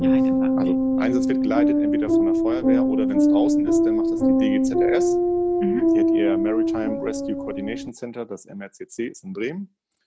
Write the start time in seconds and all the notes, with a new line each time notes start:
0.00 C4
1.53 D4
2.07 E4
2.63 C4
3.12 D4
3.66 E4
4.20 C4
4.74 F4
5.78 E4
6.82 C#4